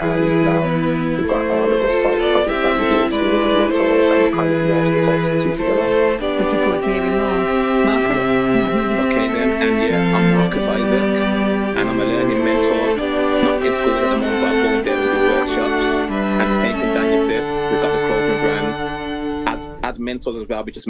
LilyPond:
<<
  \new Staff \with { instrumentName = "violin" } { \time 4/4 \tempo 4 = 97 b'2 c''4. d''8 | e''4 d''4 c''4 b'4~ | b'4 c''4 d''4 e''4~ | e''1 |
f''8. d''2~ d''16 c''4~ | c''4 d''4 e''4 fis''4 | g''4 fis''4 e''2 | fis''1 | }
  \new Staff \with { instrumentName = "violin" } { \time 4/4 gis'4 e'2 a'4 | g'8 a'8 b'4 a'4 gis'4~ | gis'4 a'4 g'2~ | g'2. a'4~ |
a'4 g'2. | a'4 g'2 a'4 | g'4 fis'4 b'4 a'4~ | a'1 | }
  \new Staff \with { instrumentName = "viola" } { \time 4/4 e'4 b4 a4 f'4 | e'1~ | e'2 d'4 c'4~ | c'1~ |
c'4 b2 e'4~ | e'4 d'4 c'2 | d'2. cis'4 | d'1 | }
  \new Staff \with { instrumentName = "cello" } { \time 4/4 e2 a4. b8 | c'4 gis4 a4 e4~ | e4 a4 b4 c'4~ | c'4 c4 c'4 a4 |
f4 g2 c4 | a4 b4 c'4 a4 | b4 a4 g4 a4 | d1 | }
>>